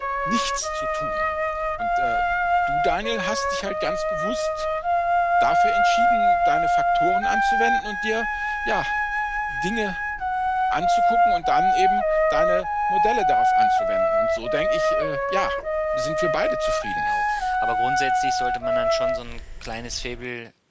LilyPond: \new Staff \with { instrumentName = "flute" } { \time 4/4 \tempo 4 = 100 cis''4 dis''2 f''4~ | f''4 cis''4 dis''2 | f''1 | g''4 gis''2.~ |
gis''4 fis''4 f''4 fis''4 | dis''4 gis''4 fis''4 e''4 | dis''4 cis''4 dis''2 | gis''4 fis''2 e''4 | }